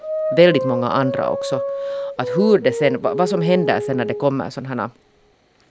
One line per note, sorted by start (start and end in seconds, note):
0.00 0.42 D#5
0.42 0.86 C5
0.86 2.16 C#5
2.17 2.60 B4
2.62 3.01 A#4
3.01 4.31 G#4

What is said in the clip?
väldigt många andra också. Att hur det sen, vad som händer sen när det kommer sådana här